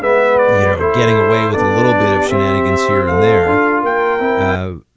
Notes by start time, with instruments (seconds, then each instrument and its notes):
0.00 tuba G#3, trombone B3, horn B4, trumpet E5
0.38 trumpet D5
0.78 tuba A3, trombone E4, horn A4, trumpet C5
1.53 tuba B3, trombone D4, trumpet D5
1.96 horn G4
2.29 tuba C4, trombone C4, trumpet E5
3.06 tuba A3, horn A4, trumpet F5
3.45 tuba D4, trombone F4
3.81 tuba A#3, horn A#4, trumpet G5
4.19 tuba C4, trombone E4